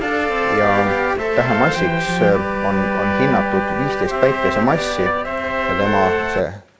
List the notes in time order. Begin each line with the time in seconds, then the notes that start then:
0.00 D4 A4 D5 F5
0.28 C4
0.58 B3 G4
1.13 A3 A4 C5 E5
1.46 F5
1.74 E3 G4 G5
2.08 F3
2.32 G3 B4 D5
4.06 C4 C5 E5
4.67 B3 D5
5.24 C4 C5 E5
5.83 A3 A4 F#5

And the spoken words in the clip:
ja tähe massiks on, on hinnatud viisteist päikesemassi ja tema see